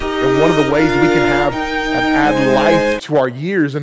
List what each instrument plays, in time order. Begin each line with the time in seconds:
0.00 cello D#4, viola G4, violin A#4 D#5
0.73 cello D4, viola F4, violin F5
1.50 viola D#4, cello D#4, violin G5
2.23 cello G#3, violin C5 G#5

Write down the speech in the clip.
And one of the ways we can have and add life to our years, and